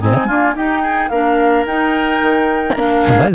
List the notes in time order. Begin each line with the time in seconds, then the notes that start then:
0.00 C4 D#4 G#5
0.26 A#3 D4 F4
0.54 D#4 G4 G5
0.82 G#4
1.09 A#3 D4 A#4 F5
1.65 D#4 G5
2.21 D#3
2.74 A#3 D4 F5
3.03 G#4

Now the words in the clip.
werden? Man weiß